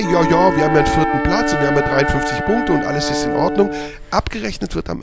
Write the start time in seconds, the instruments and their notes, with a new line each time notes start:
0.00 bassoon C#4, clarinet E4, oboe A4, flute A5
0.56 flute G5
1.07 bassoon D4
1.20 clarinet D4, flute F#5
2.84 bassoon D3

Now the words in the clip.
ja, ja, wir haben ja einen vierten Platz und wir haben ja 53 Punkte und alles ist in Ordnung. Abgerechnet wird am